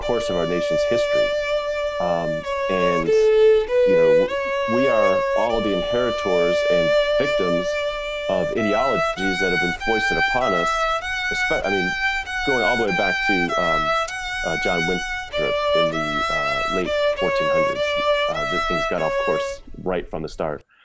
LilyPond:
\new Staff \with { instrumentName = "violin" } { \time 4/4 \tempo 4 = 98 d''1 | cis''4 a'4 b'4 cis''4~ | cis''4 d''2.~ | d''2 e''4 fis''4 |
g''4 e''4 fis''4 g''4 | fis''4 g''4 e''4 fis''4~ | fis''4 d''4 e''4. d''8 | cis''4 d''4 e''4 cis''4 | }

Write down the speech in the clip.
course of our nation's history. Um, and you know, w- we are all the inheritors and victims of ideologies that have been foisted upon us. Espe- I mean, going all the way back to um, uh, John Winthrop in the uh, late 1400s, uh, that things got off course right from the start.